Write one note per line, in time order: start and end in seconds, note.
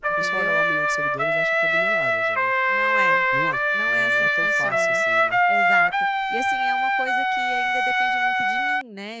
0.03 1.18 D5
1.18 2.35 E5
2.35 3.52 C5
3.52 4.70 D5
4.71 5.29 E5
5.31 5.90 F5
5.91 7.06 G5
7.06 8.81 F#5